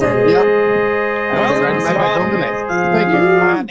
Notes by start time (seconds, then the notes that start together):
0.00 G#3 G#4 C5 D#5
2.68 F3 F5
3.12 D5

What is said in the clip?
So- done. Yep. I'll be riding my bike home tonight. Thank you. And